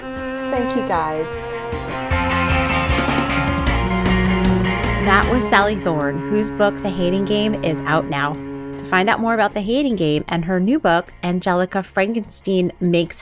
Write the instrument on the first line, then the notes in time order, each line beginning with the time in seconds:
cello
0.00 C4
0.92 A#3
1.92 C4
2.86 C#4
3.81 F#3
4.75 G#3
5.70 C#3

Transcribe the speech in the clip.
Thank you guys. That was Sally Thorne, whose book, The Hating Game, is out now. To find out more about The Hating Game and her new book, Angelica Frankenstein Makes